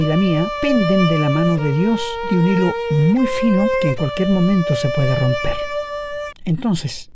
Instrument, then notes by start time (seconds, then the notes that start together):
violin
0.00 D5
1.57 A#4
3.17 C5
3.97 D5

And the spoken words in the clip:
y la mía penden de la mano de Dios de un hilo muy fino que en cualquier momento se puede romper. Entonces,